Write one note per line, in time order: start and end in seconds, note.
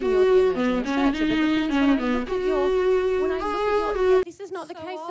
0.01 0.55 F#4
0.55 0.83 B3
0.84 1.13 C#4
1.13 1.69 D#4
1.69 1.97 C#4
1.98 2.26 B3
2.26 3.40 F#4
3.40 3.95 G#4
3.95 4.23 F#4